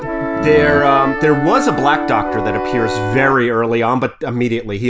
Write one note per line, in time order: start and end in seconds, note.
0.00 1.15 C#4
0.00 1.14 E4
0.00 2.22 A4
0.00 1.15 E5
1.15 3.34 D4
1.15 1.70 D4
1.15 3.34 F#5
1.70 2.23 E4
2.23 3.34 F#4
2.23 3.34 B4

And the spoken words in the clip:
There, um, there was a black doctor that appears very early on, but immediately he